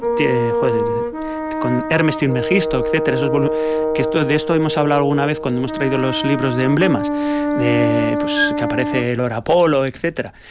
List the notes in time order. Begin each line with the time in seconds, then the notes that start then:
0.00 A#3
1.12 D#4
2.25 D#3
5.66 D#4
6.78 D4